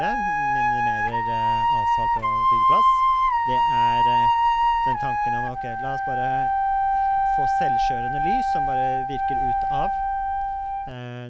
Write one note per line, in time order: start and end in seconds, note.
0.00 1.09 G#5
1.11 2.20 A#5
2.22 3.30 C6
3.30 4.93 A#5
4.93 5.48 G#5
5.48 10.91 G5